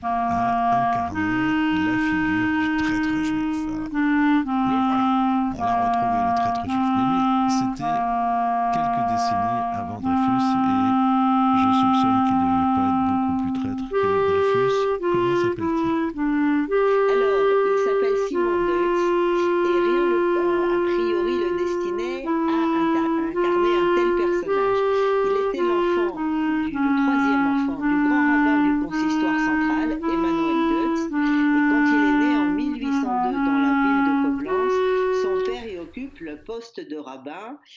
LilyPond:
\new Staff \with { instrumentName = "clarinet" } { \time 4/4 \tempo 4 = 54 ais4 dis'2~ dis'8 d'8 | c'4 ais4 c'4 ais4~ | ais4 c'2.~ | c'8 g'4 f'8 e'8 d'8 g'4~ |
g'8 f'2.~ f'8 | e'4 f'4 g'4 f'8 dis'8 | cis'4 d'4 dis'4 e'4 | d'4. cis'16 b16 cis'4 fis'4 | }